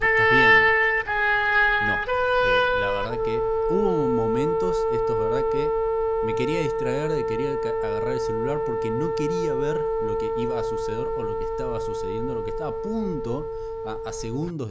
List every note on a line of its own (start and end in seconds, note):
0.00 1.03 A4
1.06 2.07 G#4
2.07 3.08 B4
3.08 14.46 A4